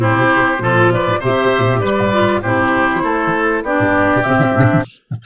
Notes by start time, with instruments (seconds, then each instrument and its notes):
0.00 bassoon C4, clarinet E4, oboe G4, flute C5
0.60 bassoon F3, clarinet F4, oboe A4
0.92 oboe B4, flute D5
1.19 bassoon C3, clarinet G4, oboe C5, flute E5
1.80 bassoon G3, oboe B4, flute D5
2.11 clarinet F4
2.42 bassoon C3, clarinet E4, oboe G4, flute C5
3.03 bassoon A3, oboe A4
3.62 bassoon B3, clarinet D4, oboe G4, flute D5
4.23 clarinet C4, bassoon C4, flute E5
4.54 clarinet D4